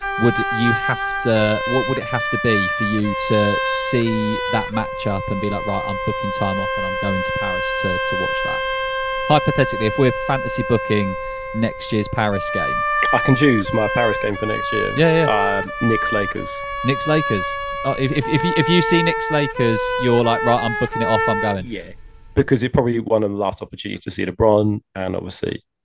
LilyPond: \new Staff \with { instrumentName = "oboe" } { \time 4/4 \tempo 4 = 89 g'2 c''4 d''4~ | d''8 c''4. b'4 c''4~ | c''1~ | c''1~ |
c''2~ c''16 d''4.~ d''16~ | d''16 c''4 cis''4 a'4 d''8.~ | d''16 cis''2~ cis''8. a'4~ | a'4 b'4 a'8 gis'8 a'4 | }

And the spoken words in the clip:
would you have to? What would it have to be for you to see that matchup and be like, right, I'm booking time off and I'm going to Paris to to watch that? hypothetically, if we're fantasy booking next year's Paris game, I can choose my Paris game for next year. Yeah, yeah. Uh, Knicks Lakers. Knicks Lakers. Oh, if if if you, if you see Knicks Lakers, you're like, right, I'm booking it off. I'm going. Yeah, because it's probably one of the last opportunities to see LeBron and obviously